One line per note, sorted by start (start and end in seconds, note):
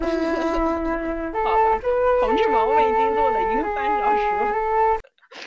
0.00 1.33 E4
1.33 1.79 A4
1.82 2.27 B4
2.27 3.62 A4
3.62 4.52 G#4
4.52 4.98 A4